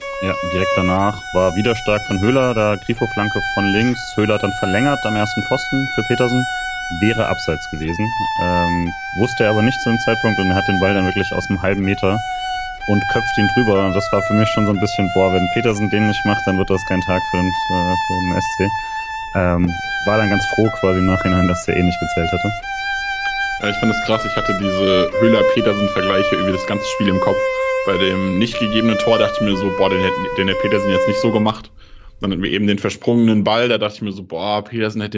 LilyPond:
\new Staff \with { instrumentName = "violin" } { \time 4/4 \tempo 4 = 61 cis''4 fis''2 g''4 | fis''1 | a''4 g''2. | fis''4 g''4 e''4 f''4 |
g''4 a''2. | g''4 e''4 f''4 g''4 | f''8 e''8 d''8 c''8 d''4 c''4~ | c''4 d''4 b'4 c''4 | }